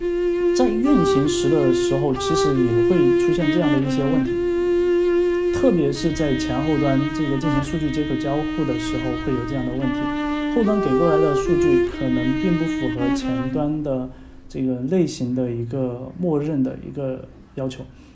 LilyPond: \new Staff \with { instrumentName = "viola" } { \time 4/4 \tempo 4 = 141 f'2 g'4 f'4~ | f'4 g'4 f'2 | dis'8 d'8 c'4 f'2~ | f'2 dis'2~ |
dis'4. d'8 dis'2~ | dis'2. d'4~ | d'4 g'2 f'4 | dis'2~ dis'8 cis'8 c'4 | }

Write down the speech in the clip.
在运行时的时候，其实也会出现这样的一些问题，特别是在前后端这个进行数据接口交互的时候，会有这样的问题。后端给过来的数据可能并不符合前端的这个类型的一个默认的一个要求。